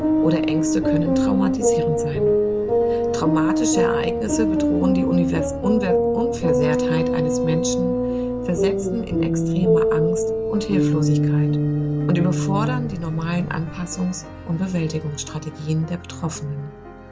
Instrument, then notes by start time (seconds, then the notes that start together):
tuba
0.00 D#4
0.83 D4
1.05 C4
1.60 A#3
2.14 G#3
2.68 A#3
3.22 D#4
3.73 A#3
4.28 D#4
4.55 D4
4.80 C4
5.35 C#4
5.62 B3
5.86 A#3
6.41 B3
8.56 G3
8.83 F#3
9.11 E3
9.62 A3
10.69 D3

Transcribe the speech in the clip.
oder Ängste können traumatisierend sein. Traumatische Ereignisse bedrohen die Univers Unver Unversehrtheit eines Menschen, versetzen in extreme Angst und Hilflosigkeit und überfordern die normalen Anpassungs- und Bewältigungsstrategien der Betroffenen.